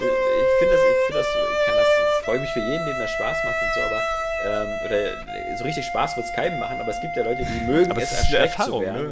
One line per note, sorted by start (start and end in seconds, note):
0.00 1.11 C5
1.11 2.22 D5
2.22 5.26 E5
5.26 8.57 F5